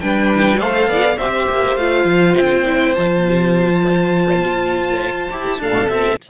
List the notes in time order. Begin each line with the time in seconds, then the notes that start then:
0.00 G3 D4 B4 G5
0.58 A3 A4 C5 F5
0.86 B3 D5
1.17 C4 G4 C5 E5
1.49 A#3
1.76 A3 F4 F5
2.04 F3
2.37 C4 G5
2.65 E4
2.94 F3 F4 A5
4.41 F4
5.30 E4 G4
5.58 D4 A4 F5
5.88 C4 E5